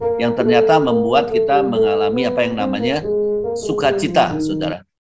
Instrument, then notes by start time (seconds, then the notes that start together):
tuba
0.00 A#3
0.44 A3
0.86 A#3
1.29 A3
1.50 G3
1.73 A3
2.13 B3
2.58 C4
2.79 A#3
3.03 G#3
3.43 A#3
3.61 G#3
3.83 G3
4.06 F3
4.30 D#3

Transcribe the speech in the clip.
yang ternyata membuat kita mengalami apa yang namanya sukacita, Saudara.